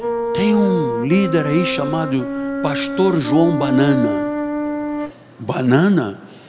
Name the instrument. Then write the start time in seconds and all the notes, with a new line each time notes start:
bassoon
0.00 A#3
1.08 C4
2.17 C#4
3.22 D4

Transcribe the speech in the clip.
tem um líder aí chamado Pastor João Banana. Banana?